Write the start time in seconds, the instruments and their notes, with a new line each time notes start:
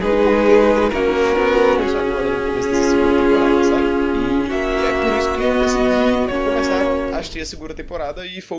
0.00 cello G#3, viola D#4, violin G#4 B4
0.89 cello A#3, viola C#4, violin F#4 A#4
1.36 cello B3
1.81 cello C#4, violin G#4
2.70 violin F4
4.47 cello A#3, violin F#4 E5
5.38 cello B3, viola B3, violin D#5
6.27 cello A#3, viola C#4, violin C#5